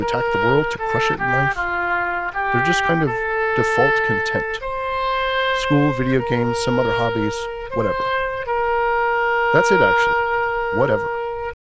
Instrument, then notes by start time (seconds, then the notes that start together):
oboe
0.00 A#4
0.78 A4
1.18 G4
1.55 F4
2.33 G4
3.06 A4
4.61 C5
6.18 A#4
7.70 C5
8.46 A#4